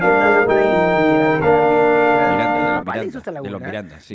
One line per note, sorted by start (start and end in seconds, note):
0.00 0.22 A#3
0.00 0.46 D4
0.00 2.83 A#4
0.00 0.47 F5
0.22 0.46 G#3
0.46 0.71 G3
0.46 1.40 D#4
0.46 1.41 G5
0.71 0.94 F3
0.94 1.41 D#3
1.41 2.82 A#3
1.41 2.83 D4
1.41 2.82 F5